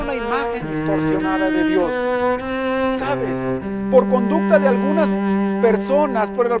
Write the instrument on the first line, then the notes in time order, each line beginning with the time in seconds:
cello
0.00 A#3
0.61 D#3
1.20 D#4
1.80 B3
2.39 C4
3.01 C3
3.61 G3